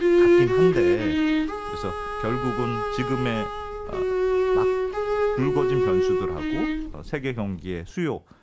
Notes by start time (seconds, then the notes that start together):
0.00 F4
0.47 F#4
0.74 F4
0.98 D#4
1.47 G#4
3.93 F#4
4.93 G#4
5.40 F#4
6.37 D#4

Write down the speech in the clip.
같긴 한데 그래서 결국은 지금의 어, 막 불거진 변수들하고 어, 세계 경기의 수요